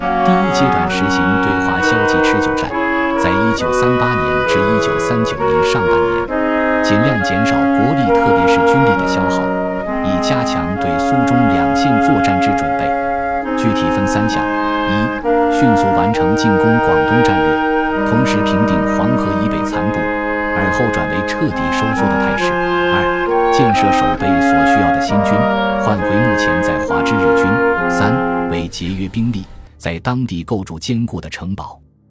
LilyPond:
<<
  \new Staff \with { instrumentName = "flute" } { \time 4/4 \tempo 4 = 67 fis'8 gis'8 ais'4 b'4 cis''4 | dis''4 cis''2 dis''4 | f''2 dis''2 | f''2. gis''4~ |
gis''4 f''4 g''2 | dis''2 c''2 | gis''2 g''4 f''4 | dis''8 cis''8 c''4 ais'4 gis'4 | }
  \new Staff \with { instrumentName = "oboe" } { \time 4/4 cis'4 fis'2 gis'8 ais'8 | b'2 ais'4 gis'4~ | gis'4 ais'2 gis'4~ | gis'1 |
c''4 ais'2.~ | ais'2 gis'2 | c''8 ais'8 c''4 cis''8 dis''8 gis'4 | ais'4 gis'4 f'2 | }
  \new Staff \with { instrumentName = "clarinet" } { \time 4/4 ais8 b8 cis'4 dis'4 e'4 | fis'4 gis'4 fis'8 f'8 dis'4 | cis'2. c'4 | cis'2. dis'4~ |
dis'4 d'4 dis'2~ | dis'1 | c'4 f'4. dis'8 cis'4 | ais4 dis'4 cis'4 c'4 | }
  \new Staff \with { instrumentName = "bassoon" } { \time 4/4 fis2 dis4 cis4 | b,4 e4 ais4 c'4 | cis'4 ais4 fis4 gis4 | cis2 cis'4 c'4 |
gis4 ais4 dis2 | g2 gis2~ | gis8 g8 f4 ais8 c'8 cis'4 | g4 gis4 ais4 f4 | }
>>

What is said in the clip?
第一阶段实行对华消极持久战，在一九三八年至一九三九年上半年，尽量减少国力，特别是军力的消耗。以加强对苏中两线作战之准备，具体分三项：一、迅速完成进攻广东战略，同时平定黄河以北残部，而后转为彻底收缩的态势；二、建设守备所需要的新军，换回目前在华之日军；三、为节约兵力，在当地构筑坚固的城堡。